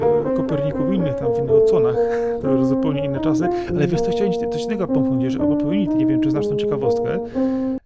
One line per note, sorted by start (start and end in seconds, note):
0.00 0.23 A#3
0.24 0.49 C4
0.49 0.73 C#4
0.73 0.98 C4
0.98 1.22 C#4
1.22 1.47 A#3
1.47 1.93 A3
1.93 2.42 A#3
2.43 2.91 C4
2.91 3.15 C#4
3.15 3.40 D#4
3.42 3.66 F4
3.68 3.92 F3
3.93 4.88 A#3
4.88 5.36 C4
5.38 5.86 D4
5.86 6.34 D#4
6.34 6.82 G#3
6.82 7.31 A#3
7.34 7.78 C4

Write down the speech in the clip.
e, Koperników i innych tam w innych odsłonach, to już zupełnie inne czasy, ale wiesz, to chciałem coś innego pomknąć, że a propos Unity, nie wiem, czy znasz tą ciekawostkę, e,